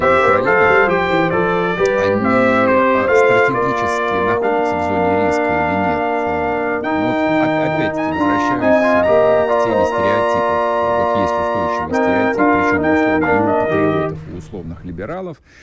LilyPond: <<
  \new Staff \with { instrumentName = "trumpet" } { \time 4/4 \tempo 4 = 136 e''4 f''4 g''4 d''4~ | d''4 e''4 c''4 f''4 | d''2 f''2~ | f''2.~ f''8 g''8~ |
g''2 gis''8 ais''4 gis''8~ | gis''8 ais''2.~ ais''8~ | ais''2. g''4 | f''4 g''4 f''8 dis''4. | }
  \new Staff \with { instrumentName = "horn" } { \time 4/4 c''1 | b'4 c''2. | ais'1~ | ais'1~ |
ais'2.~ ais'8 dis''8~ | dis''4. d''8 c''8 d''4.~ | d''2. ais'4~ | ais'1 | }
  \new Staff \with { instrumentName = "trombone" } { \time 4/4 g'4 a'4 g'4 a'4 | g'2. f'4~ | f'2 d'2~ | d'2.~ d'8 dis'8~ |
dis'2~ dis'8 f'4 dis'8 | f'8 g'4 f'8 dis'8 f'4.~ | f'2. dis'4 | f'4 dis'4 d'4 g'4 | }
  \new Staff \with { instrumentName = "tuba" } { \time 4/4 c'8 b8 a8 g8 f8 e8 f4 | g4 c'2 a4 | ais1~ | ais2.~ ais8 dis'8~ |
dis'8 dis4 dis'4 d'4 c'8~ | c'8 ais2.~ ais8~ | ais2. c'4 | d'4 dis'4 ais4 dis4 | }
>>